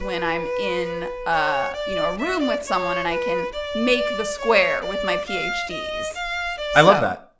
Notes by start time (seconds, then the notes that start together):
0.00 B4
1.31 C#5
1.74 D5
2.18 E5
2.39 D5
2.66 C#5
3.08 B4
3.53 D5
4.38 C#5
4.82 D5
5.26 F5
5.69 D#5
6.15 F5
6.57 D5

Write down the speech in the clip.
when I'm in uh you know a room with someone and I can make the square with my PhDs. I love that.